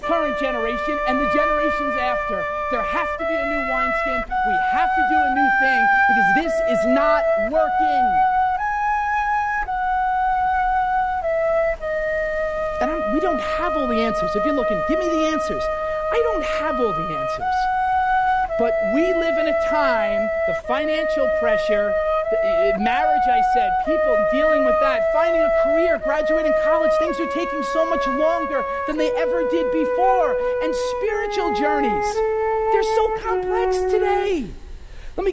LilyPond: \new Staff \with { instrumentName = "flute" } { \time 4/4 \tempo 4 = 56 d''2. e''4 | fis''4 g''4 e''4 fis''4 | gis''4 fis''4. e''8 dis''4~ | dis''1~ |
dis''16 fis''4 e''2 dis''8.~ | dis''8. e''8 fis''4 dis''4 e''8.~ | e''16 dis''4 cis''4.~ cis''16 b'4~ | b'4 gis'4 a'4 fis'4 | }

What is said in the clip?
current generation and the generations after. There has to be a new wineskin. We have to do a new thing because this is not working. And I'm, we don't have all the answers. If you're looking, give me the answers. I don't have all the answers. But we live in a time, the financial pressure, the, uh, marriage, I said, people dealing with that, finding a career, graduating college, things are taking so much longer than they ever did before. And spiritual journeys, they're so complex today. Let me